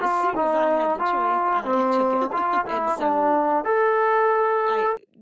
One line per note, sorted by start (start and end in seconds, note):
0.00 0.33 F4
0.35 0.99 D#4
0.99 1.64 F4
1.64 2.30 C4
2.32 2.65 F4
2.66 2.98 E4
2.98 3.64 D4
3.64 4.96 A4